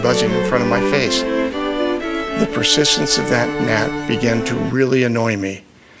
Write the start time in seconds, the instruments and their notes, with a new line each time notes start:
0.00 cello F#3, viola A3, violin A4 D5
0.28 violin C5
0.49 cello G3, viola D4, violin G4 B4
1.02 cello A3, viola C4, violin F4 C5
1.25 violin E4
1.51 cello B3, violin D4 D5, viola G4
1.77 viola F4
1.99 cello C#4, viola E4, violin A4 E5
2.28 cello A3, viola C#4
2.49 viola D4, cello D4, violin F#5
3.24 cello D3
4.21 cello A3, viola C4